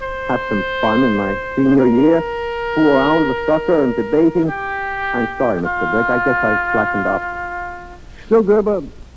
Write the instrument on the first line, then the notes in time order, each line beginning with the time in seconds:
oboe
0.00 C5
1.78 A#4
4.47 G4
5.62 F4